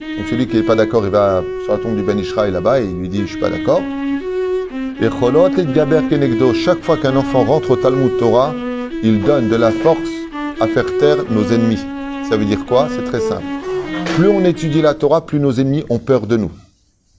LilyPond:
\new Staff \with { instrumentName = "viola" } { \time 4/4 \tempo 4 = 128 dis'4 e'4 fis'2~ | fis'2~ fis'8. e'16 dis'4 | cis'4 fis'4 c'8 cis'4. | c'4 e'4. dis'8 cis'4 |
fis'2 b4 e'4~ | e'2 d'8 e'8 fis'4 | b4 cis'2 b4 | a8 cis'8 fis'8 dis'8 e'4 dis'4 | }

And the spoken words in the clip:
Donc celui qui n'est pas d'accord, il va sur la tombe du Ben Ishraï là-bas et il lui dit je suis pas d'accord. Chaque fois qu'un enfant rentre au Talmud Torah, il donne de la force à faire taire nos ennemis. Ça veut dire quoi? C'est très simple. Plus on étudie la Torah, plus nos ennemis ont peur de nous.